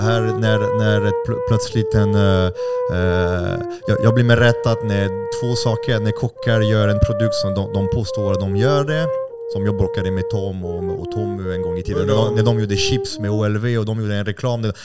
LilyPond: \new Staff \with { instrumentName = "horn" } { \time 4/4 \tempo 4 = 142 fis'4 b'4 ais'4 b'4 | a'2 b'4 a'4 | f'4 c''4 ais'2~ | ais'2. c''4 |
d''2 ais'4 c''4 | g'4 c''4 ais'2~ | ais'4 gis'8 g'8 f'4 ais'4 | gis'2 g'4 dis'4 | }